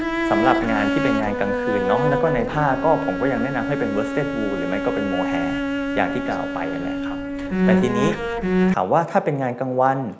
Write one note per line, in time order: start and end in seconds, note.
0.00 0.62 E4
0.64 1.23 C#4
1.23 2.48 B3
2.54 7.50 C#4
7.50 7.82 F#3
7.82 8.13 G#3
8.14 8.41 A#3
8.41 8.73 F#3